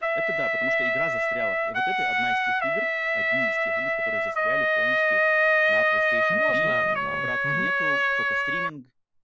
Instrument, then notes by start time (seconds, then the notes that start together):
trumpet
0.01 E5
1.74 F#5
2.61 E5
4.35 D#5
6.95 C#5